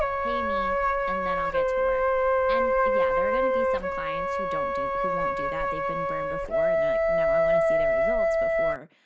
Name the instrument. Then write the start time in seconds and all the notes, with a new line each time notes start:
flute
0.00 C#5
1.52 C5
3.81 C#5
6.49 E5